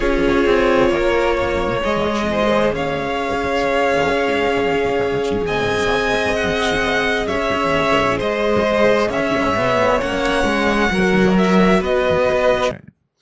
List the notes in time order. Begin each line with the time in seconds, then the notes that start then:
0.00 C#4 F4 G#4 C#5
0.45 C4
0.90 A#3 A#4
1.34 C#5
1.81 G#3 G#4 D#5
2.30 C5
2.72 C#4 C#5 F5
5.45 C4 D#5 G#5
6.35 F#5
7.26 C#4 C#5 E5
8.17 G#3 C5 D#5
9.09 C#4 C#5 E5
9.55 B3
9.99 A#3 C#4 F#5
10.44 G#3
10.90 F#3 F#4 A#4
11.37 E5
11.80 B3 B4 D#5